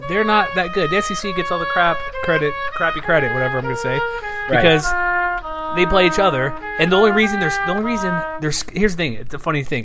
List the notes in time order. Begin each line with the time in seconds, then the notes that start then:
0.00 C#5
0.62 D#5
1.22 C#5
2.12 C5
2.42 C#5
2.71 D#5
3.03 G#4
3.62 A#4
4.21 G#4
4.53 F#4
4.82 F4
5.41 D#4
6.61 G#4
6.91 F4
7.21 G4
7.82 D#4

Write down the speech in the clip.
They're not that good. The SEC gets all the crap credit, crappy credit, whatever I'm gonna say, Right. because they play each other. And the only reason there's the only reason there's here's the thing. It's a funny thing.